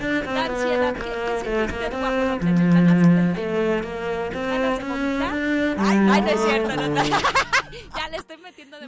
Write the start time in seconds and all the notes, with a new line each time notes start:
0.00 D4
0.24 C4
0.45 B3
0.98 A#3
1.45 A3
1.70 A#3
1.91 C4
2.40 F3
3.35 A3
3.83 A#3
4.33 C4
4.80 C#4
5.29 D4
5.76 G3
6.22 A3
6.70 D3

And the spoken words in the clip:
Da ansiedad. ¿Qué, qué siente usted, guajolote, en el canal 71? ¿Ganas de vomitar? ¡Ay, no! Ay, no es cierto. No, ya le estoy metiendo de...